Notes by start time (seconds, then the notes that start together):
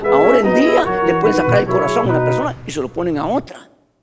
0.00 G#3 B3 G#4 E5
0.21 A#3 C#4
0.42 B3 D#4 F#4 D#5
0.63 E4 G#4
0.83 F#3 F#4 A#4 C#5
1.02 E3
1.23 D#3 B4
1.46 B2
1.66 F#3 E4 A#4 C#5
1.86 G#4
2.03 B2 D#4 F#4 B4